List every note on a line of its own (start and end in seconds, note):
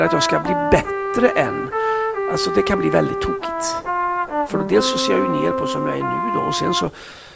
0.02 0.44 E4
0.44 0.84 D4
0.84 1.70 G4
1.71 2.14 A4
2.14 3.41 G4
3.41 3.84 E4
3.85 4.28 F4
4.29 4.50 D4
4.50 4.71 G3
4.73 5.99 C4
5.99 6.85 F4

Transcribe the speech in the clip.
att jag ska bli bättre än, alltså det kan bli väldigt tokigt. För då dels så ser jag ju ner på som jag är nu då och sen så eh,